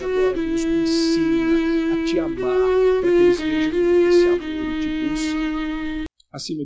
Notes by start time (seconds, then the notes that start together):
0.00 F#4
0.34 E4
2.37 F#4
3.02 F4
3.38 D#4
3.72 F4
4.40 D#4